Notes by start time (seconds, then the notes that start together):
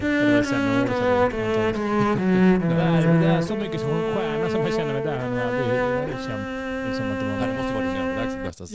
0.00 D4
0.43 C#4
0.87 B3
1.31 A3
1.74 G#3
2.17 F#3
2.60 E3
3.46 A3
5.20 B3
6.11 C4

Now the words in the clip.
Eller det var ett sämre mål så då, antagligen. Ja, där, så- där, så mycket stjärna som jag känner mig där har jag nog aldrig jag känt. Liksom att det var Nej, det måste ju vara din överlägset bästa säsong.